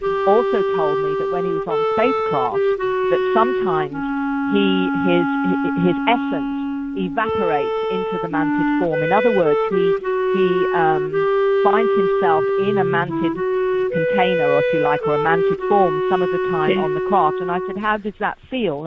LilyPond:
\new Staff \with { instrumentName = "clarinet" } { \time 4/4 \tempo 4 = 108 g'2. a'4~ | a'8 g'8 fis'2 cis'4~ | cis'1~ | cis'4 a'2 d'4 |
b'4 a'8 g'8 fis'2 | g'2.~ g'8 e'8 | fis'4 b'2 a'8 g'8 | fis'1 | }